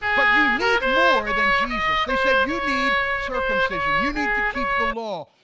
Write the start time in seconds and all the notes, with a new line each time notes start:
0.01 G#4
0.59 A#4
0.80 C5
1.25 C#5
1.69 D#5
2.08 C5
2.47 C#5
3.33 C5
3.69 C#5
4.15 G#4
4.53 C#5